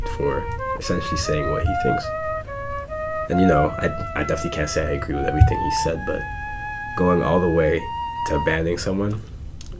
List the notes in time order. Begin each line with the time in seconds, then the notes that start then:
0.01 A#4
0.58 C5
0.82 C#5
1.23 D#5
1.64 F5
2.01 D#5
2.46 C#5
2.87 D#5
3.30 F5
3.66 E5
5.10 F#5
5.49 A5
5.93 G#5
7.77 A#5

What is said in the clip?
for essentially saying what he thinks. And you know, I I definitely can't say I agree with everything he said, but going all the way to banning someone